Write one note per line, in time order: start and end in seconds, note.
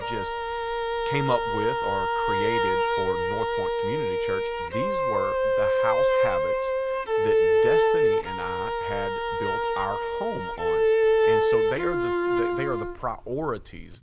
0.00 4.71 A#4
4.71 7.05 C5
7.05 8.23 A4
8.24 10.57 A#4
10.57 11.74 A4
11.78 12.95 F4